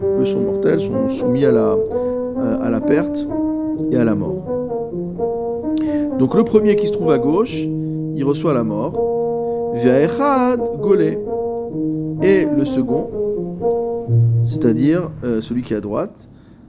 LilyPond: \new Staff \with { instrumentName = "tuba" } { \time 4/4 \tempo 4 = 128 g2 c'8 b8 a4 | b4 c'4 d'4 dis'4 | dis4 fis8 b8 ais8 f8 ais4 | dis'8 d'8 c'8 ais8 gis4 ais4 |
dis2. ais4~ | ais2 b8 ais8 gis4 | ais4 dis4 dis'8 d'8 c'8 ais8 | gis8 f8 ais4 ais,4 dis4 | }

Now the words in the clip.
Eux sont mortels, sont soumis à la, euh, à la perte et à la mort. Donc le premier qui se trouve à gauche, il reçoit la mort. V'ya'echad golé. Et le second, c'est-à-dire euh, celui qui est à droite,